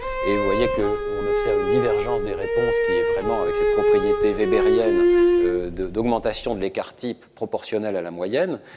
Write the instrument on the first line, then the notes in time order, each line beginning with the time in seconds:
viola
0.00 C5
0.82 G#4
2.41 A#4
3.21 G#4
4.41 F#4
4.82 F4